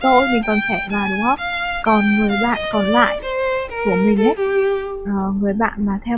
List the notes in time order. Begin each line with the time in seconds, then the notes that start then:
0.00 F5
0.42 G5
0.90 G#5
1.37 F5
1.85 G5
2.28 F5
2.53 D#5
2.73 D5
3.22 C5
3.69 A#4
4.16 A4
4.36 G4